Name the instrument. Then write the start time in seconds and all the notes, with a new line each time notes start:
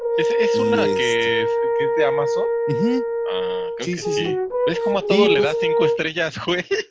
horn
0.00 A#4
4.01 G#4
4.24 F#4
4.50 B4
4.73 A#4
5.00 G#4
5.49 A#4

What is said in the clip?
¿Es, una que, es, que, es, de Amazon? Ah, creo que sí. ¿Ves cómo a todo le da pues cinco estrellas, güey?